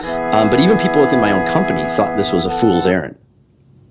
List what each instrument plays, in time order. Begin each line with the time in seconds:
0.00 bassoon E3, clarinet B3, oboe G#4, flute E5
2.46 oboe A4, flute F#5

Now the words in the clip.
Um, but even people within my own company thought this was a fool's errand.